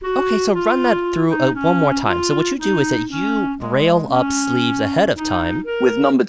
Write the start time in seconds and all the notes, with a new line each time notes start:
0.01 F#4
0.52 F4
1.28 D#4
1.54 C#4
2.04 F4
2.58 D#4
3.08 C#4
3.58 G#3
4.08 C#4
5.15 D#4
5.64 A#4